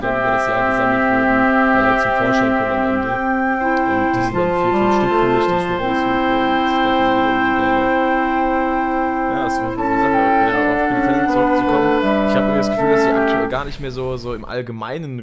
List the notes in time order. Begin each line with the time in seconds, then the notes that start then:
0.00 C4 G4 E5
2.99 G5
3.59 E4 C5
4.32 F3 F4 A5
4.71 G3
5.08 A3
5.46 F3
5.78 C4 E4 G5
9.76 C#4 A4 A5
10.13 G5
10.51 D4 F#5
10.89 C#4
11.26 B3 B4
11.65 A3
12.00 G3 E5
12.76 A3 C#4 A4
13.14 G4